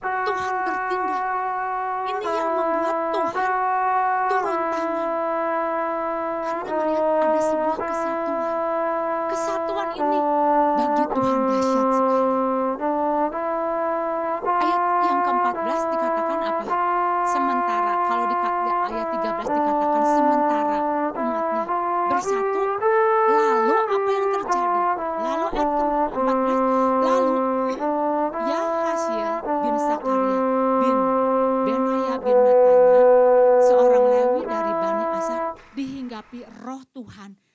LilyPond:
\new Staff \with { instrumentName = "trombone" } { \time 4/4 \tempo 4 = 54 fis'2 e'4 fis'4 | e'2 dis'4 e'4~ | e'4 d'4 c'4. d'8 | e'4 f'4 e'4 f'4~ |
f'4 e'8 d'4. e'8 f'8 | g'8 a'4 g'8 f'8 e'8 d'8 c'8~ | c'4 d'8 e'4 d'8 c'4~ | c'4 b2 e'4 | }